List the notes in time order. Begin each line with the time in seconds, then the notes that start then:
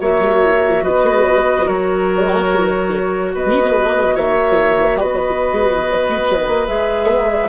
0.00 A#3 F#4 C#5 E5
0.84 B3 B4 D#5
1.65 F#3 A#4 C#5
3.34 B3 B4 D#5
4.15 A#3 C#5 E5
4.99 B3 B4 D#5
6.46 A#3
6.67 G#3 G#4 E5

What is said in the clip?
we do is materialistic or altruistic. Neither one of those things will help us experience a future or a